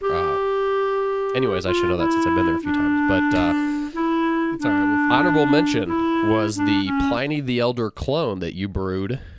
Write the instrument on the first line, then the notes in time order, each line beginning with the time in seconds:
clarinet
0.01 G4
1.65 F4
1.96 E4
2.61 D4
3.92 E4
4.57 D4
5.85 E4
6.55 D4
6.83 C#4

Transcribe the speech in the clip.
Uh, anyways, I should know that since I've been there a few times. But uh, It's all right. We'll figure it out. honorable mention was the Pliny the Elder clone that you brewed